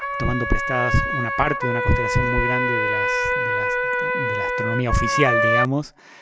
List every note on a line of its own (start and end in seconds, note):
0.00 1.60 C#5
1.60 4.84 B4
4.87 5.25 C#5
5.25 5.65 D5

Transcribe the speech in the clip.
tomando prestadas una parte de una constelación muy grande de, las, de, las, de la astronomía oficial, digamos,